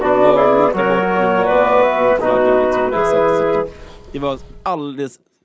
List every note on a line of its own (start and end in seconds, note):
0.00 0.73 B3
0.00 0.35 D4
0.00 0.35 F#4
0.00 0.73 D5
0.35 0.72 E4
0.35 0.72 G#4
0.72 1.46 F#3
0.72 2.18 F#4
0.72 1.45 A#4
0.72 1.48 C#5
1.45 2.19 B3
1.45 2.18 B4
1.45 1.82 D5
1.82 2.19 E5
2.19 2.93 B2
2.19 2.91 D#4
2.19 2.93 F#4
2.19 3.67 B4
2.91 3.67 E3
2.91 3.64 E4
2.91 3.66 G#4